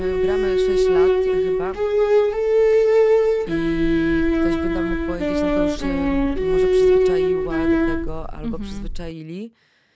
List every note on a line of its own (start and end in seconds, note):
0.00 1.73 F#4
1.75 2.32 G#4
2.32 3.47 A4
3.48 5.19 E4
5.19 5.76 D4
5.81 6.36 C#4
6.36 7.49 F#4
7.49 8.07 E4